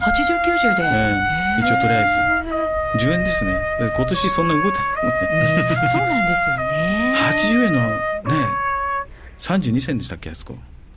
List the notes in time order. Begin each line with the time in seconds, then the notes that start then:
0.00 F5
0.80 F#5
1.61 F5
2.50 D#5
4.14 C#5
4.95 D#5
5.75 F5
6.57 D#5
8.25 C#5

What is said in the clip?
80、90で、えー、一応とりあえず。10円ですね。今年そんな動いてないもんね、うん。そうなんですよね。80円のね、32銭でしたっけ、あそこ。